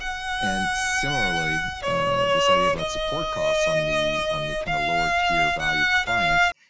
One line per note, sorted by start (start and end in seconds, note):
0.00 1.82 F#5
1.82 2.76 C#5
2.78 4.65 D#5
4.66 5.59 F5
5.59 6.06 F#5
6.06 6.52 F5